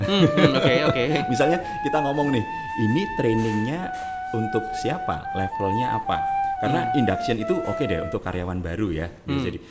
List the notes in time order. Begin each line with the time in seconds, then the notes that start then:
0.00 D5
0.51 E5
1.07 F#5
1.61 G#5
2.13 A5
3.75 F#5
5.22 G5
5.50 A5
6.04 G5
6.55 F#5
7.08 F5
7.38 E5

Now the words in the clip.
Hmm, hmm, Oke oke. misalnya kita ngomong nih, ini trainingnya untuk siapa? Levelnya apa? Karena induction itu oke deh untuk karyawan baru ya. bisa jadi.